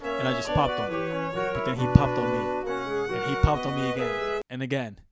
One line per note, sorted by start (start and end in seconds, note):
0.00 0.46 A#3
0.00 0.44 C#4
0.00 0.65 C#5
0.00 0.46 E5
0.46 0.87 B3
0.46 0.67 D4
0.46 0.89 D5
0.65 0.89 F#4
0.65 1.31 B4
0.87 1.31 E3
0.87 1.11 G4
0.87 1.76 C#5
1.11 1.33 C#4
1.33 1.77 F#3
1.33 1.54 F#4
1.33 1.76 A#4
1.54 1.76 E4
1.76 2.20 B2
1.76 2.65 D4
1.76 2.86 F#4
1.76 2.64 B4
2.20 2.62 B3
2.62 2.84 A#3
2.62 3.09 C#4
2.62 3.53 F#5
2.84 3.06 G#3
2.84 3.08 G#4
3.08 3.52 F#3
3.08 3.97 F#4
3.08 3.52 A#4
3.52 3.97 B3
3.52 4.42 B4
3.52 3.97 D#5
3.97 4.19 A#3
3.97 4.42 G#4
3.97 4.42 E5
4.19 4.42 G#3